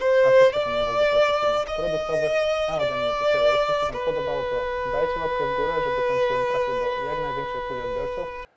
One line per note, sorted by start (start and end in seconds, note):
0.00 0.52 C5
0.52 1.66 D5
1.67 2.79 D#5
2.79 3.92 D5
3.93 8.45 B4